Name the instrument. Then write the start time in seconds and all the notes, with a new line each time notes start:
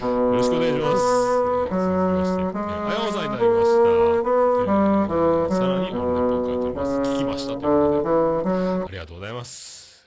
bassoon
0.00 B2
0.81 B3
1.70 F#3
2.53 G#3
3.38 A#3
4.23 B3
4.65 G3
5.07 E3
5.49 F#3
5.89 B2
6.74 C#3
7.61 D3
8.03 E3
8.43 F#3